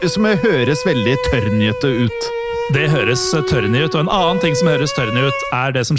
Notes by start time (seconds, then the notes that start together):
0.00 B4
2.07 A#4
2.74 F#4
4.16 B4
4.84 C#5